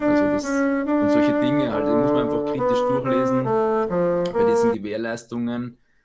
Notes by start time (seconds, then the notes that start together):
0.00 D4
0.42 C#4
0.85 D4
1.70 D3
2.57 B3
3.04 C4
3.43 A3
3.89 F3
4.33 A#3